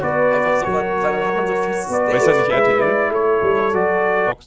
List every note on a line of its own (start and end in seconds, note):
0.00 0.63 B3
0.00 2.47 F#4
0.00 0.63 B4
0.00 0.64 D5
0.64 1.89 F#3
0.64 1.87 A#4
0.64 1.87 C#5
1.88 2.18 B3
1.88 3.12 B4
1.88 2.50 D5
2.18 2.49 A3
2.50 3.09 G#3
2.50 3.73 E4
2.50 2.80 E5
2.80 3.11 D5
3.09 3.40 A3
3.09 4.32 A4
3.09 3.74 C#5
3.42 3.73 G3
3.73 4.32 F#3
3.73 4.32 F#4
3.73 4.32 D5